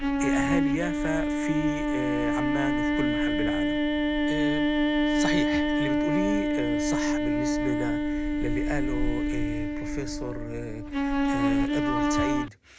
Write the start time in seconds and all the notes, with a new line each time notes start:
0.00 C#4
0.79 D4
10.92 C#4
11.68 D4